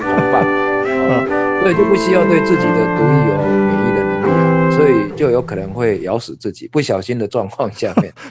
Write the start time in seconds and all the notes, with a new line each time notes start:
0.00 B3 D4 G4 D5
0.83 C4 E5
1.26 B3 D4 D5
1.71 A3 E4 A4 C5
2.12 G3
2.55 F3 D4
2.98 D3
3.39 G3 G4 B4
4.23 E3 C4 C5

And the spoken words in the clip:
同伴吧，啊，所以就不需要对自己的毒液有免疫的能力啊，所以就有可能会咬死自己，不小心的状况下面，